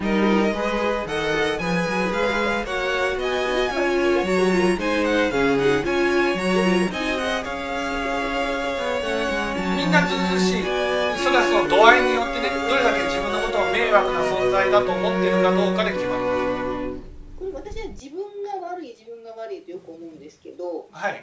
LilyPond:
<<
  \new Staff \with { instrumentName = "violin" } { \time 4/4 \tempo 4 = 113 dis''2 fis''4 gis''4 | f''4 fis''4 gis''2 | ais''4 gis''8 fis''8 f''8 fis''8 gis''4 | ais''4 gis''8 fis''8 f''2~ |
f''4 fis''4 a''2 | gis''2 fis''4 f''4~ | f''4 fis''8 f''8 dis''2 | cis''2 b'2 | }
  \new Staff \with { instrumentName = "violin" } { \time 4/4 ais'4 b'4 dis''4 b'4~ | b'4 cis''4 dis''4 cis''4~ | cis''4 c''4 gis'4 cis''4~ | cis''4 dis''4 cis''2~ |
cis''1 | d''4 cis''4 a'8 b'8 cis''4~ | cis''2~ cis''8 b'16 ais'16 b'4 | ais'2 fis'2 | }
  \new Staff \with { instrumentName = "viola" } { \time 4/4 dis'4 gis'4 a'4 gis'4~ | gis'4 fis'2 f'4 | fis'8 f'8 dis'4 cis'8 dis'8 f'4 | fis'8 f'8 dis'8 gis'2~ gis'8~ |
gis'4 cis'2 fis'4~ | fis'4 f'4 fis'4 gis'4~ | gis'4 fis'2.~ | fis'2 d'2 | }
  \new Staff \with { instrumentName = "cello" } { \time 4/4 g4 gis4 dis4 f8 fis8 | gis4 ais4 b4 cis'4 | fis4 gis4 cis4 cis'4 | fis4 c'4 cis'2~ |
cis'8 b8 a8 gis8 fis8 f8 fis4 | b4 cis'8 d'4. cis'4~ | cis'4 ais4 b4 b,4 | fis2 b,2 | }
>>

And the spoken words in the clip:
て言うどう言ったらいいか迷惑やと思ってることはみんなずうずうしいってことになりませんか？みんなずうずうしい。それはその度合いによってねどれだけ自分のことを迷惑な存在だと思ってるかどうかで決まります。これ私は自分が悪い自分が悪いとよく思うんですけどはい。